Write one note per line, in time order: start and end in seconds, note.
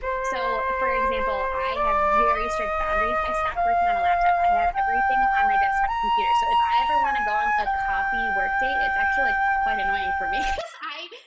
0.02 1.75 C5
1.75 2.34 D5
2.34 3.51 D#5
3.55 4.73 F5
4.73 5.87 G5
5.87 7.04 A#5
7.04 7.63 G#5
7.64 10.58 G5